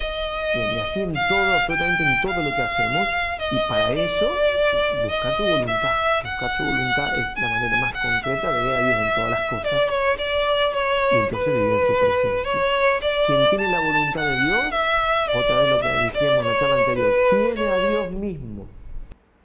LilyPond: \new Staff \with { instrumentName = "violin" } { \time 4/4 \tempo 4 = 106 dis''2 f''4 g''4 | f''2 dis''4 d''4~ | d''4 dis''4 e''4 fis''4~ | fis''4 gis''4 fis''8 e''4.~ |
e''4 d''8 cis''8 d''4 cis''4 | b'2 cis''4 d''4 | a''4 fis''4 e''4 d''4 | e''8 d''8 cis''4 b'4 cis''4 | }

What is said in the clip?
Bien, y así en todo, absolutamente en todo lo que hacemos, y para eso buscar su voluntad. Buscar su voluntad es la manera más concreta de ver a Dios en todas las cosas y entonces vivir en su presencia. Quien tiene la voluntad de Dios, otra vez lo que decíamos en la charla anterior, tiene a Dios mismo.